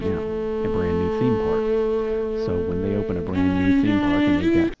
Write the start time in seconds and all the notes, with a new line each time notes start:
0.00 A3
3.33 C#4
3.86 D4
4.41 E4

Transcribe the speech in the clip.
now, a brand new theme park. So when they open a brand new theme park and they've got